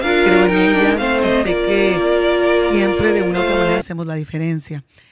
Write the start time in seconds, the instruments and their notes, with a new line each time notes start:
0.00 cello D4, viola F4, violin A#4 F5
0.47 cello D#4, viola D#4, violin G5
0.72 viola D4
0.97 cello A3, viola C4, violin C5 F5
1.21 violin D#5
1.45 cello A#3, viola F4, violin A#4 D5
3.32 cello A3, violin C5 F5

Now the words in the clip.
creo en ellas y sé que siempre de una u otra manera hacemos la diferencia.